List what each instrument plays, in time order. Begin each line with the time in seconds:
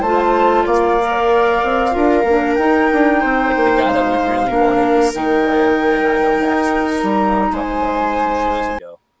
0.00 bassoon A3, clarinet F4, viola C5, flute A5
0.66 bassoon A#3, viola D5, flute F5
1.00 clarinet A#4
1.63 bassoon C4
1.91 bassoon D4, clarinet F4, viola A#4
2.23 bassoon A#3, clarinet D4
2.55 bassoon D#4, clarinet D#4, flute G5
2.92 bassoon D4
3.21 bassoon C4, viola C5
3.56 bassoon A#3
3.84 bassoon G#3, flute F5
4.47 bassoon A#3, clarinet D4, viola A#4
5.13 bassoon D#3, clarinet D#4, flute G5
6.39 bassoon D#4
6.90 flute A#5
7.02 bassoon G3
7.51 bassoon G#3, viola C5, flute G#5